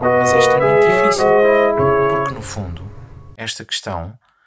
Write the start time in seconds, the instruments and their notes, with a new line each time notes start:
0.00 tuba B3, trombone F#4, horn B4, trumpet D#5
0.31 tuba A#3
0.59 tuba G#3, trombone G#4, trumpet E5
0.86 tuba F#3, horn C#5
1.16 tuba G#3, trombone F#4, horn C5, trumpet D#5
1.43 trombone E4
1.73 tuba C#3, horn G#4, trumpet C#5